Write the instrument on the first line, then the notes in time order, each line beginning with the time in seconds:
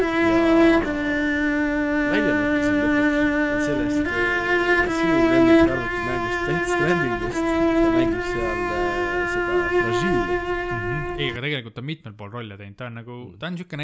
cello
0.00 E4
0.84 D4
4.05 F4
4.86 E4
5.68 F4
7.32 E4
8.12 F4